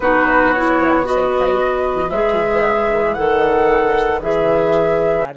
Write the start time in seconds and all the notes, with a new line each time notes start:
0.00 B3 D#4 F#4 B4
0.53 E4 C#5
1.03 F#4 B4 D#5
2.09 G#3 G#4 E5
3.13 D#3 A4 F#5
4.21 E3 G#4 E5